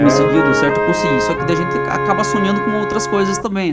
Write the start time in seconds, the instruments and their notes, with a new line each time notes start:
0.00 tuba G#3, trombone C4, horn D#4, trumpet G#4
0.31 trombone C#4, trumpet A#4
0.68 trombone D#4, horn G#4, trumpet C5
1.37 tuba C#3, trombone F4, trumpet C#5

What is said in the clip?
me seguiu, deu certo, eu consegui. Só que daí a gente acaba sonhando com outras coisas também,